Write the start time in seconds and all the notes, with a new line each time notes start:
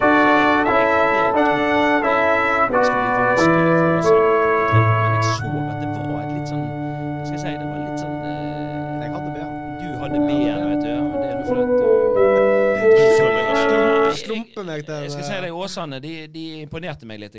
0.00 D4 F#4 A4 D5
0.64 C#4 E4 E5
1.34 D4 F#5
2.01 C#4 E4 E5
2.69 B3 F#4 B4 D5
3.37 E3 E4
4.02 A3 A4 C#5
4.71 A2
5.38 D3 D4 F#5
10.09 D4
11.10 C#4
11.47 B3 B4
11.81 A3
12.14 G3 E5
12.79 A3 A4
13.48 C#4